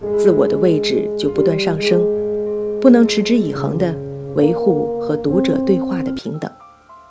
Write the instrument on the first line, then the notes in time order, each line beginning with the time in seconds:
tuba
0.01 G#3
1.34 G3
1.77 G#3
3.53 C#3
4.40 A#3
5.28 C4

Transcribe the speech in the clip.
自我的位置就不断上升，不能持之以恒的维护和读者对话的平等。